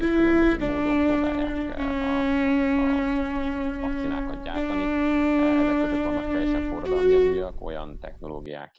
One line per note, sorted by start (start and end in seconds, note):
0.00 0.58 E4
0.60 1.76 D4
1.76 4.53 C#4
4.53 6.84 D4
6.84 7.42 F#4